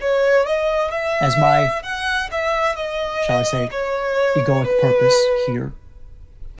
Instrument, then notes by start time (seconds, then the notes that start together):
violin
0.00 C#5
0.46 D#5
0.90 E5
1.82 F#5
2.31 E5
2.75 D#5
3.71 C#5
4.64 B4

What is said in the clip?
as my, shall I say, egoic purpose here